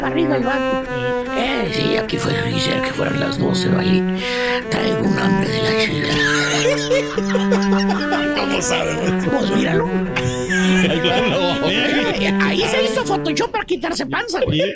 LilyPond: \new Staff \with { instrumentName = "cello" } { \time 4/4 \tempo 4 = 143 c4 c'4 b4 c'8 ais8 | a4 ais4 c'4 cis'4 | fis2 b4 a4 | g4 a4 d2~ |
d4 g2 d'4 | cis'8 b8 ais8 fis8 b8 g8 e8 fis8 | b,4 fis4 b4 cis'4 | d'4 g4 a4 d4 | }